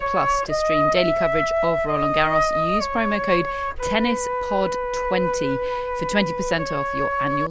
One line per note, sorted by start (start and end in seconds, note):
0.00 0.46 C#5
0.48 0.94 D#5
0.94 1.86 E5
1.86 2.79 D#5
2.79 3.73 C#5
3.78 6.57 B4
6.57 7.47 C#5